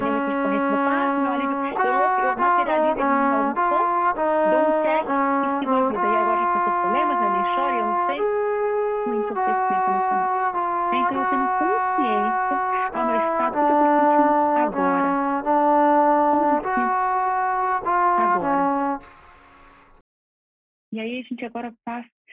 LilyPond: \new Staff \with { instrumentName = "trombone" } { \time 4/4 \tempo 4 = 101 cis'2. fis'4 | f'8 dis'8 cis'4 f'4 dis'4~ | dis'8 cis'4 c'8 f'2~ | f'4.~ f'16 gis'2 fis'16~ |
fis'4.~ fis'16 f'4 fis'4~ fis'16~ | fis'4.~ fis'16 e'4 d'4~ d'16~ | d'8. cis'4~ cis'16 d'2 | fis'2 f'4 cis'4 | }